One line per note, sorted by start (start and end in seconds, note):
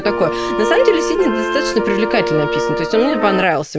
0.00 0.59 A#2
0.00 2.87 F4
0.00 1.17 A#4
0.00 1.14 D5
0.60 1.17 A#3
1.17 1.74 A3
1.17 1.75 C5
1.17 1.76 C5
1.75 2.89 A#3
1.75 3.18 A#4
1.75 2.89 D5
2.89 3.44 C4
2.89 3.44 D#4
2.89 3.44 D#5
3.18 3.44 A4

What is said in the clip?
такое. На самом деле Сидни достаточно привлекательно написан. То есть он мне понравился.